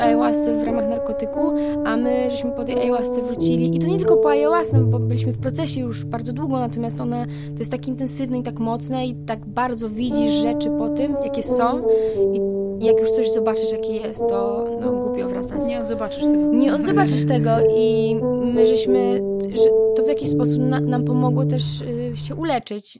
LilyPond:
\new Staff \with { instrumentName = "tuba" } { \time 4/4 \tempo 4 = 89 d'4 cis'4 d'4 cis'4 | b4 e4 a4 a,4 | d1~ | d2. d'4~ |
d'8 cis'8 b8 a8 g4 a4~ | a4 ais4 b4 cis'4 | d'4 d4 a4 b8 a8 | g4 a4 d2 | }